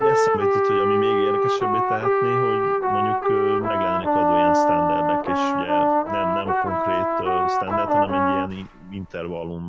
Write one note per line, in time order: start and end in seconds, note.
0.00 0.39 A4
0.39 1.60 G4
1.60 2.00 F#4
2.02 2.82 G4
2.82 3.22 F#4
3.22 3.62 G4
3.63 4.03 E4
4.03 5.25 D4
5.26 5.66 C#4
5.66 6.05 D4
6.05 6.46 E4
6.48 6.66 F#4
6.66 7.25 E4
7.25 7.65 F#4
7.70 7.87 E4
7.87 8.07 D4
8.08 8.48 C#4